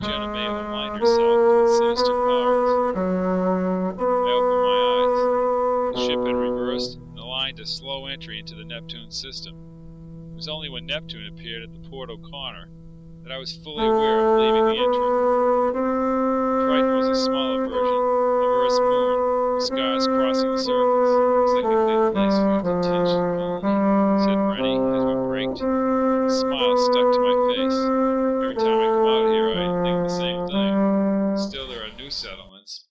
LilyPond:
\new Staff \with { instrumentName = "bassoon" } { \time 4/4 \tempo 4 = 61 gis4 ais4 b4 fis4 | b2 b,4 e4~ | e1~ | e2 a4 b4 |
c'2 b2 | c'4 b4 a8 g8 f4 | g4 c4 c'4 b4 | c'4 a4 f4 g4 | }